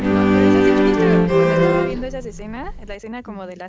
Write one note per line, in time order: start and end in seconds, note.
0.00 0.64 G2
0.00 0.95 B3
0.00 1.27 D4
0.00 1.27 G4
0.65 0.97 G3
0.95 1.29 F3
0.95 1.27 A3
1.27 1.95 E3
1.27 1.94 G3
1.27 1.59 G4
1.27 1.91 C5
1.60 1.91 F4